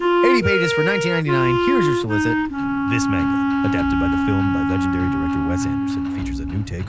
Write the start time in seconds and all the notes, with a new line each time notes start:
0.00 F4
0.40 A#4
1.26 F4
2.06 D#4
2.49 C#4